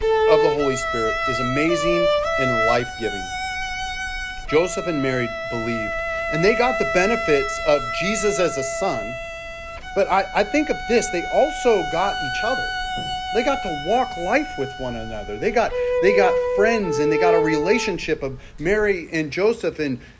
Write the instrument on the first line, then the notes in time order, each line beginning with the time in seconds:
violin
0.01 A4
0.59 E5
1.68 D5
2.24 E5
2.79 F#5
4.48 E5
9.81 F#5
15.71 B4
16.81 A4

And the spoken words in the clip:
of the Holy Spirit is amazing and life giving. Joseph and Mary believed, and they got the benefits of Jesus as a son. But I, I think of this, they also got each other. They got to walk life with one another. They got they got friends and they got a relationship of Mary and Joseph and